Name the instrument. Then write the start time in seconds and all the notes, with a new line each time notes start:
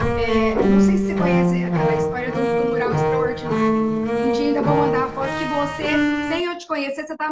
double bass
0.00 A#3
0.28 A3
0.60 G3
1.18 F3
1.76 D#3
2.33 A#3
2.92 D#3
3.49 A3
4.06 A#3
4.65 D#3
5.23 D#4
5.85 D4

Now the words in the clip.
É, não sei se você conhece aquela história do, do, mural extraordinário. Um dia ainda vou mandar a foto que você, sem eu te conhecer, você está